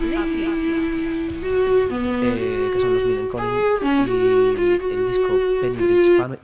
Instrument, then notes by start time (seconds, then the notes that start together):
viola
0.00 E4
1.42 F#4
1.89 B3
2.37 F#4
3.37 G#4
3.82 C#4
4.07 F#4
4.57 F4
4.79 F#4
5.79 F4